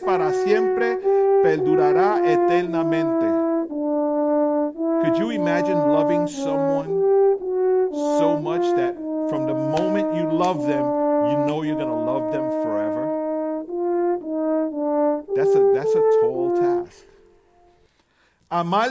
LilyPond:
\new Staff \with { instrumentName = "horn" } { \time 4/4 \tempo 4 = 114 fis'2 g'4 fis'4 | f'4 e'2 d'4~ | d'4 e'4 d'2 | cis'4 g'4 fis'4 d'4 |
f'4 dis'2. | d'2 dis'2~ | dis'2 f'4 dis'4 | d'4 g'4 a'4 f'4 | }